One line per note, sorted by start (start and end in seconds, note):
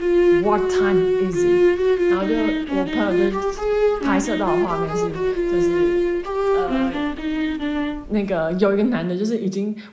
0.00 0.43 F4
0.43 1.33 F#4
1.33 1.77 F4
1.77 1.97 F#4
1.97 2.19 F4
2.20 2.65 D#4
2.68 2.86 C#4
2.86 3.09 D#4
3.09 3.31 F4
3.32 3.55 G4
3.57 4.01 G#4
4.01 4.23 C#4
4.24 4.45 D#4
4.45 4.68 F4
4.69 4.89 G4
4.89 5.11 G#4
5.14 5.34 F#4
5.34 6.23 F4
6.24 6.68 G4
6.68 6.90 C4
6.92 7.15 D4
7.17 7.59 D#4
7.59 8.04 D4